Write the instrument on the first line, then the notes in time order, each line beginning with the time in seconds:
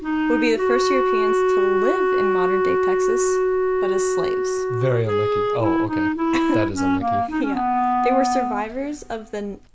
clarinet
0.00 D#4
0.55 F#4
5.04 G#4
5.60 E4
5.86 D#4
6.15 E4
6.72 C#4
6.99 A#3
7.28 D#4
7.42 C#4
7.54 B3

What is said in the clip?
would be the first Europeans to live in modern day Texas, but as slaves. Very unlucky. Oh, okay. That is unlucky. yeah. They were survivors of the